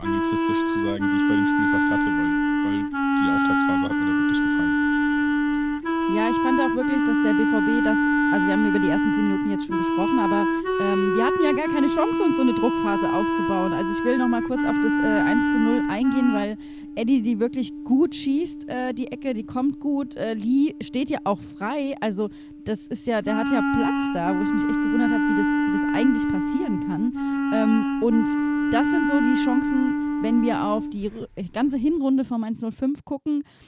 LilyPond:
\new Staff \with { instrumentName = "clarinet" } { \time 4/4 \tempo 4 = 62 e'4 d'2 cis'4 | d'2 e'4 d'4~ | d'2 e'4 fis'4 | e'2. d'4~ |
d'8 cis'8 d'2.~ | d'1 | cis'4 d'2. | cis'4 d'2. | }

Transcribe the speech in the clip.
anglizistisch zu sagen, die ich bei dem Spiel fast hatte, weil, weil die Auftaktphase hat mir da wirklich gefallen. Ja, ich fand auch wirklich, dass der BVB das also wir haben über die ersten zehn Minuten jetzt schon gesprochen, aber ähm, wir hatten ja gar keine Chance, uns so eine Druckphase aufzubauen. Also ich will noch mal kurz auf das äh, 1 zu 0 eingehen, weil Eddie die wirklich gut schießt, äh, die Ecke, die kommt gut. Äh, Lee steht ja auch frei. Also das ist ja, der hat ja Platz da, wo ich mich echt gewundert habe, wie das, wie das eigentlich passieren kann. Ähm, und das sind so die Chancen, wenn wir auf die ganze Hinrunde vom 105 gucken.